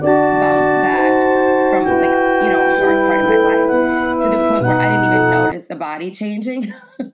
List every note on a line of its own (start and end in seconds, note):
0.00 0.93 D4
0.00 2.77 F#4
0.00 0.92 D5
0.00 1.84 A5
0.93 1.85 D#4
0.93 1.86 C5
1.84 2.77 E4
1.84 5.09 B4
1.84 3.68 G5
2.77 3.23 G3
2.77 4.61 E4
3.26 3.71 A3
3.68 4.60 B3
3.68 4.14 F#5
4.17 4.62 E5
4.60 5.52 B2
4.60 5.52 D#4
4.60 5.52 F#5
5.10 5.52 A4